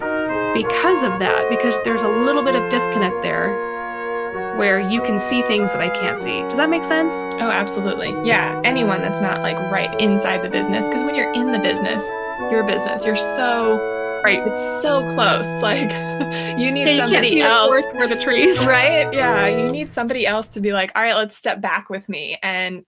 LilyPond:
<<
  \new Staff \with { instrumentName = "trumpet" } { \time 4/4 \tempo 4 = 97 ais'8 c''8 cis''4 dis''4 cis''4 | c''4 cis''2. | dis''4 f''4 fis''2~ | fis''2 g''2~ |
g''4 fis''4. g''8 a''4~ | a''4 gis''4 fis''2 | gis''1 | fis''8 gis''16 a''16 gis''4 fis''4 e''4 | }
  \new Staff \with { instrumentName = "horn" } { \time 4/4 fis'8 gis'8 ais'4 c''4 ais'4 | a'4 ais'2. | b'2 ais'2~ | ais'4 b'2. |
cis''4 a'2. | d''2 cis''4 b'4~ | b'2. gis'4 | cis''4 b'4. a'8 gis'4 | }
  \new Staff \with { instrumentName = "trombone" } { \time 4/4 dis'4 f'4 fis'4 f'4~ | f'2. fis'4~ | fis'4 gis'4 cis'2~ | cis'4 fis'4 e'2~ |
e'4 d'2~ d'8 e'8 | fis'4 e'2 dis'4 | e'1~ | e'2 dis'4 b4 | }
  \new Staff \with { instrumentName = "tuba" } { \time 4/4 dis'4 ais4 a4 ais4 | f4 ais2 fis4 | b4 gis4 fis2~ | fis4 dis4 e2 |
a4 d'2 cis'4 | b4 gis4 a4 b4 | e1 | a4 b4 b,4 e4 | }
>>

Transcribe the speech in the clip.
because of that. Because there's a little bit of disconnect there where you can see things that I can't see. Does that make sense? Oh, absolutely. Yeah. Anyone that's not like right inside the business. Because when you're in the business, your business, you're so right. It's so close. Like you need yeah, somebody you else for the trees. Right. Yeah. You need somebody else to be like, all right, let's step back with me and